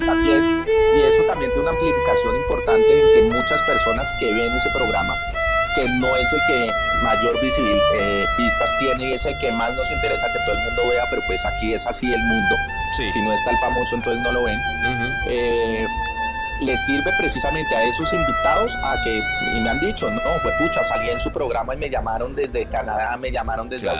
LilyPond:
\new Staff \with { instrumentName = "violin" } { \time 4/4 \tempo 4 = 90 e'4 a'4 b'2 | a'4 e''4 f''2 | e''8 f''16 g''16 f''4 e''4 d''4 | e''4. f''2~ f''8~ |
f''2 g''4 a''4~ | a''4 g''2 a''4~ | a''4 g''4 a''4 e''4 | fis''2 e''2 | }